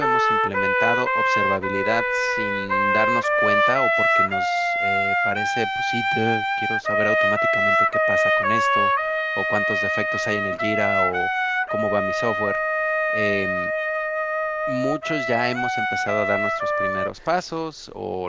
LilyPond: \new Staff \with { instrumentName = "trumpet" } { \time 4/4 \tempo 4 = 112 a'4 b'4 c''4 b'4~ | b'4 c''4 d''4 e''4 | f''2 g''2~ | g''8. dis''4 e''4 dis''4 cis''16~ |
cis''8. dis''2. e''16~ | e''8. fis''4 dis''2~ dis''16~ | dis''1 | e''4 fis''4 e''4 d''4 | }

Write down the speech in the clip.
hemos implementado observabilidad sin darnos cuenta o porque nos eh, parece, pues sí, quiero saber automáticamente qué pasa con esto o cuántos defectos hay en el Jira o cómo va mi software. Em, muchos ya hemos empezado a dar nuestros primeros pasos o